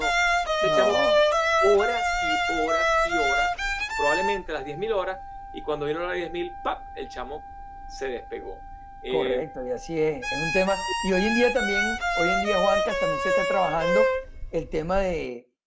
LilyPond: \new Staff \with { instrumentName = "violin" } { \time 4/4 \tempo 4 = 135 f''4 dis''4 d''4 e''4 | f''2 e''4 f''4 | g''8 gis''16 a''4~ a''16 g''2~ | g''1~ |
g''1~ | g''2. gis''4 | ais''4 gis''4 fis''4 f''4 | dis''4 cis''2 c''4 | }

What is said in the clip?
no. Chamo No. horas y horas y horas, probablemente las 10.000 horas, y cuando vino las 10.000, ¡pap! El chamo se despegó. Eh, Correcto, y así es. Es un tema. Y hoy en día también, hoy en día, Juancas, también se está trabajando el tema de,